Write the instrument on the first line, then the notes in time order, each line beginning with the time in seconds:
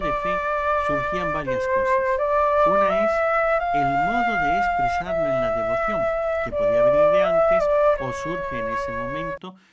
flute
0.00 D5
1.46 C5
2.18 D5
2.89 E5
3.59 F5
5.06 E5
6.51 D5
7.23 E5
7.60 D5
7.96 C#5